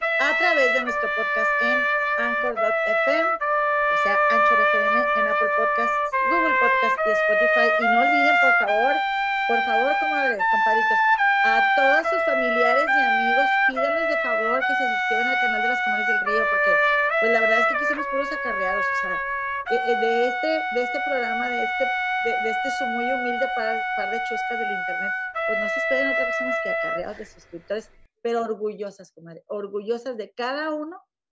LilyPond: \new Staff \with { instrumentName = "trumpet" } { \time 4/4 \tempo 4 = 71 e''4 d''2 e''4 | d''2.~ d''16 c''8.~ | c''16 dis''4 f''4 g''4.~ g''16~ | g''16 a''4 g''4 e''4 g''8.~ |
g''16 e''4 fis''2 d''8.~ | d''16 e''8. d''16 cis''2 fis''8.~ | fis''1~ | fis''2 e''2 | }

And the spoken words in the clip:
a través de nuestro podcast en anchor.fm, o sea, Anchor FM en Apple Podcasts, Google Podcasts y Spotify. Y no olviden, por favor, por favor, comadres, compadritos, a todos sus familiares y amigos, pídanles de favor que se suscriban al canal de las Comadres del Río, porque pues la verdad es que aquí somos puros acarreados, o sea, eh, de este, de este programa, de este, de, este su muy humilde par, de chuscas del internet, pues no se esperen otra cosa más que acarreados de suscriptores, pero orgullosas, comadre, orgullosas de cada uno